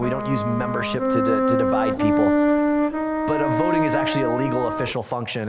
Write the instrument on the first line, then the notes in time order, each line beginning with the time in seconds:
bassoon
0.00 G#3
0.97 C4
1.97 D4
2.91 D#4